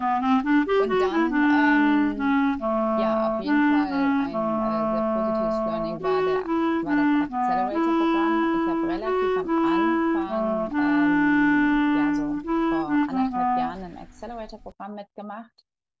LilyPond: \new Staff \with { instrumentName = "clarinet" } { \time 4/4 \tempo 4 = 140 b8 c'8 d'8 g'8 fis'8 e'8 d'4~ | d'4 cis'4 a2 | d'4 cis'4 a2~ | a2 fis'4 e'4 |
d'4 b4 e'2~ | e'4 fis'4 e'2 | a4 d'2.~ | d'4 e'4 d'8 c'8 b4 | }